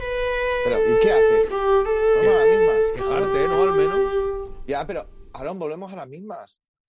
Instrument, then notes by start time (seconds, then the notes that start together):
viola
0.00 B4
0.73 A4
1.51 G4
1.85 A4
2.98 G4